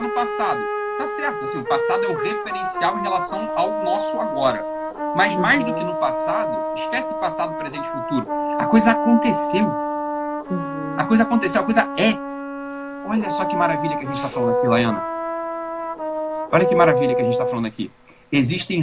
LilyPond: \new Staff \with { instrumentName = "trombone" } { \time 4/4 \tempo 4 = 109 gis'2. ais'4 | gis'8 fis'8 f'4 dis'2~ | dis'4 d'4 dis'2~ | dis'2 e'4 d'4~ |
d'2. cis'4~ | cis'1 | d'4. cis'8 b4 e'4~ | e'4 dis'4 b2 | }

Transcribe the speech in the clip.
no passado. Tá certo, assim, o passado é um referencial em relação ao nosso agora. Mas mais do Uhum. que no passado, esquece passado, presente e futuro. A coisa aconteceu. Uhum. A coisa aconteceu, a coisa é. Olha só que maravilha que a gente está falando aqui, Laiana. Olha que maravilha que a gente está falando aqui. Existem